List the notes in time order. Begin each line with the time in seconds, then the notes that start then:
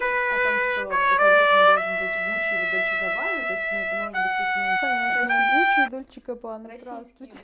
0.00 B4
0.90 C#5
1.18 D5
1.76 E5
4.13 F#5
5.28 G5